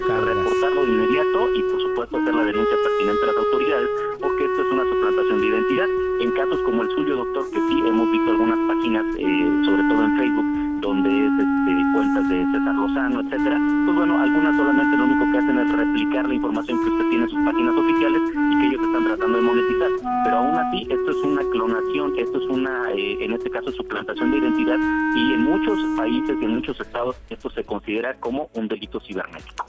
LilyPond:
\new Staff \with { instrumentName = "clarinet" } { \time 4/4 \tempo 4 = 72 fis'2~ fis'8 dis'8 gis'4~ | gis'4 fis'2.~ | fis'4 e'2 d'4~ | d'4 cis'2. |
d'1 | e'8. d'16 e'4 d'8 e'8 fis'4 | b4 fis'2.~ | fis'4 dis'2. | }